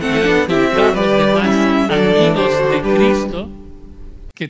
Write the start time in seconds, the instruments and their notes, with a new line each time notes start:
0.00 cello A3, viola C4, violin A4 F#5
0.23 cello B3, viola D4
0.48 cello C4, viola E4, violin G4 E5
0.71 viola F#4, violin A4
0.93 cello G3, viola G4, violin B4 D5
1.41 viola C#4, violin E4 E5
1.87 cello F#3, viola D4, violin A4 D5
2.16 cello E3
2.35 cello D3, violin G4 C5
2.59 violin F#4
2.82 cello G3, violin G4 B4